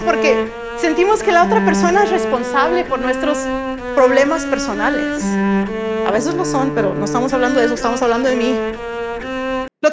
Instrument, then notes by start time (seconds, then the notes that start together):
cello
0.00 A3
0.46 A#3
1.18 A3
1.41 G3
1.90 A3
2.36 B3
2.88 C4
3.78 B3
4.25 C#4
4.73 D4
5.20 G3
5.66 A3
6.16 D3
7.30 D4
7.80 C4
8.03 A#3
8.28 A3
8.73 A#3
9.23 C4